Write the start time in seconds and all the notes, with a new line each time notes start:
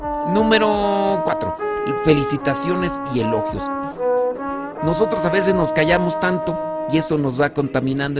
0.00 D4
0.81 D#4
1.59 G#4
2.39 C#4
3.19 D#4
3.55 C#4
3.95 B3
4.35 C#4
4.75 D#4